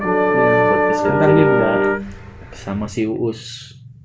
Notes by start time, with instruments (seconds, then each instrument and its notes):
0.00 tuba F#3, trombone D4, horn A4, trumpet D5
1.00 tuba G3, horn G4, trumpet A#4